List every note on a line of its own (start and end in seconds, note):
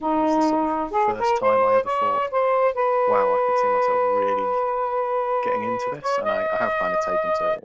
0.00 0.91 D#4
0.91 1.14 G#4
1.18 1.40 A#4
1.40 1.83 C5
1.83 2.30 C#5
2.31 2.74 C5
2.74 5.97 B4
6.01 6.23 C#5
6.23 7.59 D#5